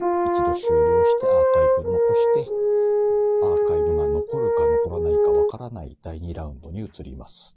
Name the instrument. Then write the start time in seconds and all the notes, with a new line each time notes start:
horn
0.00 F4
0.63 A#4
1.20 C5
1.84 A#4
2.46 G#4
4.27 A#4
4.91 G#4